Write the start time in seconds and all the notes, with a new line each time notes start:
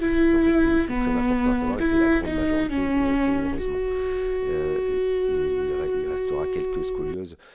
0.00 E4
0.88 B3
1.79 E4
2.25 D#4
2.69 C#4
3.58 F#4